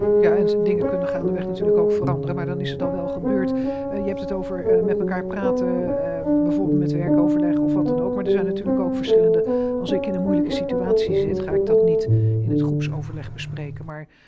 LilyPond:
\new Staff \with { instrumentName = "tuba" } { \time 4/4 \tempo 4 = 149 gis2 cis'4 fis4 | gis4 cis2 cis'4 | c'4 cis'2~ cis'8 a8 | gis8 fis4 b4 cis'4 d'8~ |
d'8 d4 d'2 b8~ | b8 g4 c'4 a4 b8~ | b8 cis'4 d'8 cis'8 b8 a8 g8 | fis8 g8 a4 a,4 d4 | }